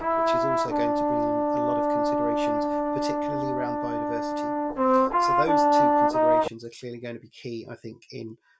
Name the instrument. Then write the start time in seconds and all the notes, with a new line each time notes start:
trombone
0.00 E4
0.68 D4
4.76 C4
5.12 F4
5.46 D4
6.12 D#4